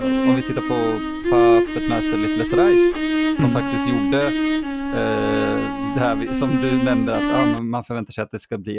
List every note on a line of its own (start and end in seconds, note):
0.00 0.40 C4
0.40 1.24 D#4
1.24 1.66 F4
1.66 2.49 D#4
2.49 2.91 F4
2.95 3.35 D#4
3.35 4.19 C#4
4.20 4.62 D#4
4.62 6.25 C#4
6.25 7.09 C4
7.13 7.55 D4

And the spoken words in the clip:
Om vi tittar på Puppet Master Little Reich som mm. faktiskt gjorde uh, det här som du nämnde att ah, man förväntar sig att det ska bli